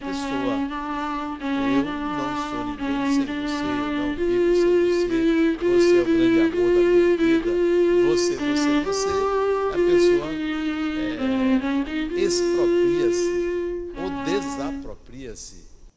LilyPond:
\new Staff \with { instrumentName = "viola" } { \time 4/4 \tempo 4 = 129 cis'4. d'4. cis'4 | d'2 cis'4 d'4~ | d'4 f'2 e'4 | f'4 e'4 f'4. e'8 |
f'2 d'4 g'4~ | g'4 f'4 dis'2 | c'4 cis'8 dis'8 f'2~ | f'2 cis'2 | }